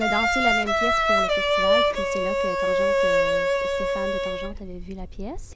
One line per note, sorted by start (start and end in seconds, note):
0.00 0.65 F5
0.66 1.28 E5
1.28 1.93 D5
1.94 4.52 C#5